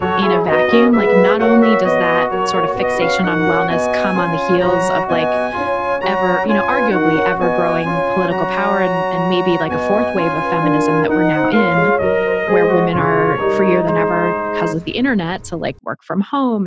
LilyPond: <<
  \new Staff \with { instrumentName = "trumpet" } { \time 4/4 \tempo 4 = 130 cis''4 dis''4 e''4 fis''8 e''8 | dis''4 cis''4 dis''8 f''8 fis''4 | gis''2 ais''4 gis''4~ | gis''4 ais''4 gis''4 fis''4 |
gis''2 ais''2~ | ais''4 gis''2. | fis''4 f''4 dis''2 | cis''2 c''2 | }
  \new Staff \with { instrumentName = "horn" } { \time 4/4 a'8 gis'8 fis'4 b'4 cis''4~ | cis''8 b'8 ais'8 cis''8 b'4 ais'4 | dis''4 cis''2 dis''4 | cis''2~ cis''8 b'8 ais'4 |
dis''4 cis''2.~ | cis''4 dis''4 cis''8 b'8 ais'4~ | ais'8 c''8 cis''4. c''16 ais'16 c''4 | gis'4 ais'4 gis'2 | }
  \new Staff \with { instrumentName = "trombone" } { \time 4/4 fis'8 e'8 dis'8 cis'8 b4 fis'4~ | fis'1~ | fis'4 f'4 fis'2 | f'4 fis'4 f'4 fis'4~ |
fis'4 f'4 fis'2~ | fis'2 f'2 | dis'4 f'4 ais'4 gis'8 fis'8 | f'4 dis'2. | }
  \new Staff \with { instrumentName = "tuba" } { \time 4/4 fis4 b8 ais8 gis4 ais4 | b4 fis8 ais8 b8 cis'8 dis'8 cis'8 | b4 cis'4 fis4 b4 | cis'4 fis4 cis'4 dis'8 cis'8 |
b4 cis'4 fis2~ | fis4 b4 cis'4 d'4 | dis'4 ais8 gis8 fis4 gis4 | cis4 g4 gis2 | }
>>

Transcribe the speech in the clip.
in a vacuum. Like, not only does that sort of fixation on wellness come on the heels of like ever, you know, arguably ever growing political power and, and maybe like a fourth wave of feminism that we're now in where women are freer than ever because of the internet to like work from home